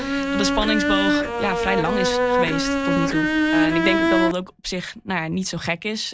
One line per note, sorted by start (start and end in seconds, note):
0.00 0.62 C#4
0.64 1.24 D4
1.24 1.85 A#3
1.85 2.47 B3
2.49 3.11 C#4
3.12 3.70 D#4
3.70 4.31 E4